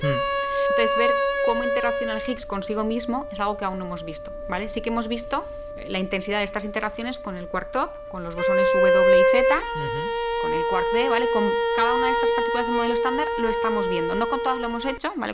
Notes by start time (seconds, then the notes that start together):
0.00 C#5
2.38 D5
8.38 C5
9.60 A#4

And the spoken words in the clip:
Hmm. Entonces, ver cómo interacciona el Higgs consigo mismo es algo que aún no hemos visto, ¿vale? Sí que hemos visto eh, la intensidad de estas interacciones con el quark top, con los bosones W y Z, Ujú. Con el quark B, ¿vale? Con cada una de estas partículas del modelo estándar lo estamos viendo. No con todas lo hemos hecho, ¿vale?